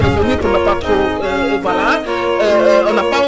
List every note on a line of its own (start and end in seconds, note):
0.00 0.17 C#4
0.00 0.18 C#4
0.00 0.41 G#4
0.00 0.20 F5
0.17 0.38 C4
0.17 0.40 D#4
0.17 0.40 D#5
0.40 0.80 A#3
0.40 0.81 F4
0.40 0.83 A#4
0.40 0.81 C#5
0.80 1.21 C4
0.80 1.19 D#4
0.80 1.62 G#4
0.80 1.22 D#5
1.19 1.60 C#4
1.19 1.62 C#4
1.19 1.64 F5
1.62 2.04 C4
1.62 2.04 D#4
1.62 2.03 A4
1.62 2.06 D#5
2.04 2.45 A#3
2.04 3.25 F4
2.04 2.45 A#4
2.04 2.46 C#5
2.45 2.87 A3
2.45 2.85 C5
2.85 3.25 A#3
2.85 3.25 A#4
2.85 3.25 C#5